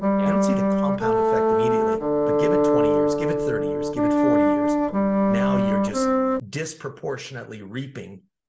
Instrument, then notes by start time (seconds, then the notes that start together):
bassoon
0.00 G3
0.99 A3
1.99 D3
3.94 D4
4.92 G3
5.92 C4